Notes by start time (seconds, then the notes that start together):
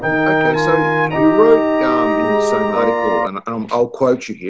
0.00 D#3 D#4 A#4 G5
0.53 F4 G#5
1.10 D#4 G4 D#5 A#5
2.21 G#3
2.73 A#3 F4 D5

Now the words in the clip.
Okay so you wrote um, in the same article and um, i'll quote you here